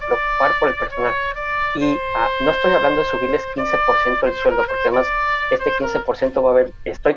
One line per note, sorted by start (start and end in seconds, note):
0.00 0.90 D5
0.90 1.35 C#5
1.35 1.80 D5
1.80 3.57 C5
3.57 4.24 D5
4.25 4.47 C5
4.49 4.67 A#4
4.67 4.89 C5
4.93 5.59 D5
5.59 5.81 C5
5.82 6.04 A#4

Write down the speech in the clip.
preocupar por el personal, y ah, no estoy hablando de subirles 15% el sueldo, porque además este 15% va a haber, estoy